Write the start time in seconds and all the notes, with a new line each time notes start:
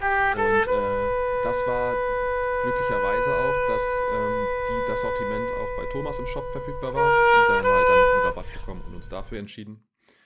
0.00 G4
0.36 A4
0.66 B4
6.95 A#4
7.62 B4